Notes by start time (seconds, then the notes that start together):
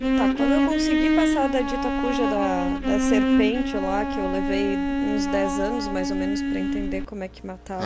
0.00 C4
0.36 C#4
0.70 D#4
1.40 C#4
2.82 C4
3.54 C#4